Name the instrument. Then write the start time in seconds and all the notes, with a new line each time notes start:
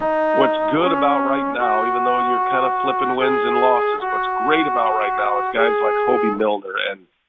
trombone
0.00 D#4
0.83 C#4
1.59 F#4
3.19 G#4
4.00 F#4
5.56 G#4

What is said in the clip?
what's good about right now, even though you're kind of flipping wins and losses, what's great about right now is guys like Hoby Milner and